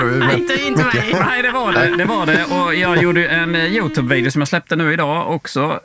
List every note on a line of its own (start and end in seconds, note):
0.00 0.60 F4
0.60 0.80 G4
0.80 1.62 G#4
1.64 2.04 F4
2.04 2.44 D#4
2.44 2.65 C#4
2.65 2.83 D#4
2.83 3.24 F4
3.27 4.08 D#4
4.08 4.29 F4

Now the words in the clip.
Du, men, inte, inte Micke. mig. Nej, det var det. det var det. Och jag gjorde en eh, Youtube-video som jag släppte nu idag också.